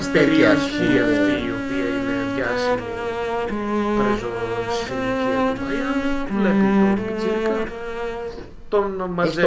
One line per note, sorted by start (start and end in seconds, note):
0.00 0.70 C#4
0.70 1.39 D4
1.39 2.43 C#4
2.45 2.78 B3
2.78 3.48 A#3
3.49 4.18 G#3
4.18 4.87 A#3
4.88 5.56 C4
5.56 6.26 C#4
6.29 6.97 G3
6.97 7.66 A3
7.67 8.37 A#3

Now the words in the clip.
στέκια, ας περιοχή πούμε. αυτή η οποία είναι διάσημη πρεζοσυνοικία του Μαϊάμι βλέπει τον Πιτσιρικά τον Έχει μαζεύει